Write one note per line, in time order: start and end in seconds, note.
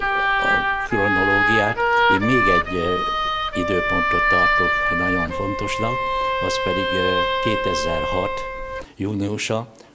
0.00 0.88 G4
0.89 1.76 G#4
1.76 2.20 A#4
2.20 2.64 D5
2.65 3.51 D#5
3.51 5.28 D5
5.29 8.82 C5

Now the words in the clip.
a kronológiát, én még egy időpontot tartok nagyon fontosnak, az pedig 2006 júniusa,